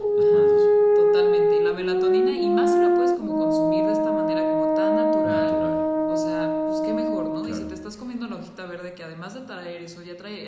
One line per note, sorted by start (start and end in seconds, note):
0.00 1.76 G#4
1.78 2.34 F#4
2.34 3.19 F4
3.19 7.90 D#4